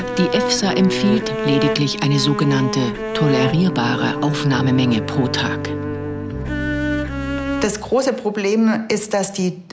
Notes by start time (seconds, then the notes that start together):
0.00 B3
0.60 B2
1.20 A3
1.77 G#3
2.96 A3
3.52 D3
6.47 D4
7.08 C#4